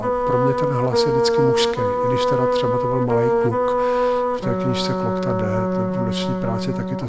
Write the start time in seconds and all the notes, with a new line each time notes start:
0.01 B3
0.91 A#3
1.74 B3
3.08 A#3
3.50 B3
4.41 F#3